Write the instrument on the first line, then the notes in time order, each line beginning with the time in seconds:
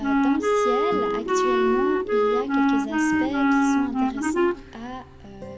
clarinet
0.00 C#4
0.39 G#4
1.25 F#4
2.05 G#4
2.44 C#4
2.88 D#4
3.29 C#4
3.90 C4
4.14 C#4
4.21 D#4
4.33 F4